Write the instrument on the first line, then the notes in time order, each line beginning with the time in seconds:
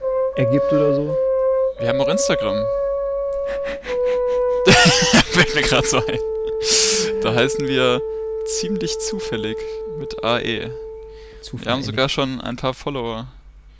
horn
0.00 C5
0.32 C#5
1.05 C5
1.76 C#5
3.85 B4
5.26 A4